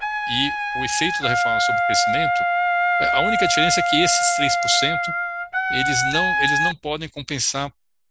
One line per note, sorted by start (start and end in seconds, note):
0.00 1.21 G#5
1.21 5.50 F5
5.52 6.13 F#5
6.13 6.72 G#5